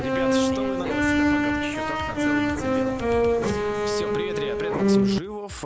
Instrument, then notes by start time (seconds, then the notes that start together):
double bass
0.00 C4
0.89 D4
1.73 D#4
2.15 D4
2.58 C4
3.00 A#3
3.44 G#3
4.76 G3